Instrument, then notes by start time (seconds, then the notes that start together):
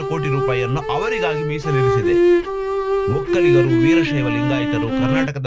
viola
0.00 G4
0.80 A4
1.64 G4
2.02 F4
2.44 G4
3.27 F4
3.67 E4
4.05 D4
4.87 C4